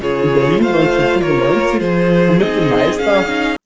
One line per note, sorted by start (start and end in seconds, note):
0.00 0.59 C#3
0.00 2.38 F4
0.00 0.61 G#4
0.00 0.61 C#5
0.61 1.20 A3
0.61 1.20 C5
0.61 1.20 F5
1.20 1.80 A#3
1.20 1.79 A#4
1.20 1.79 C#5
1.79 2.39 F3
1.79 3.56 G#4
1.79 2.39 C5
2.38 2.99 C4
2.38 2.98 D#4
2.38 2.98 D#5
2.98 3.27 C#4
2.98 3.56 C#4
2.98 3.56 F5
3.27 3.56 D#4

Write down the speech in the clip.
in Berlin 1995 und mit dem Meister